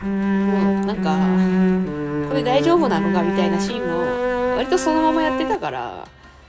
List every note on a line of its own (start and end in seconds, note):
0.01 0.94 G3
0.96 1.84 F#3
1.84 2.76 D3
2.76 3.68 G3
3.70 4.62 B3
4.62 5.54 C4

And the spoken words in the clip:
もうなんか、これ大丈夫なのかみたいなシーンも、割とそのままやってたから、